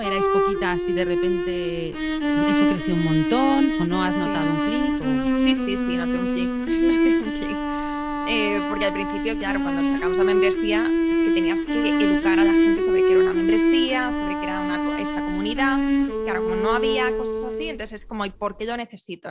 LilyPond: \new Staff \with { instrumentName = "viola" } { \time 4/4 \tempo 4 = 108 g'4 f'2~ f'8 dis'8 | d'4 dis'2 d'4~ | d'4 c'4 b2 | e'4 d'2.~ |
d'4 cis'4 fis'4 e'4~ | e'4 d'4 e'4 fis'4 | e'4 d'2. | cis'4 a2. | }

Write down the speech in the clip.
Erais poquitas y de repente eso creció un montón, o no has notado un clic? O... Sí, sí, sí, noté un clic, noté un clic. Eh, porque al principio, claro, cuando sacamos la membresía, es que tenías que educar a la gente sobre qué era una membresía, sobre qué era una, esta comunidad. Claro, como no había cosas así, entonces es como, ¿y por qué lo necesito?